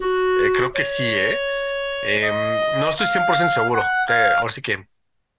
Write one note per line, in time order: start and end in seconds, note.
0.00 0.70 F#4
0.74 2.21 C#5
2.21 2.95 D#5
2.98 3.72 F5
3.72 4.07 F#5
4.07 4.44 F5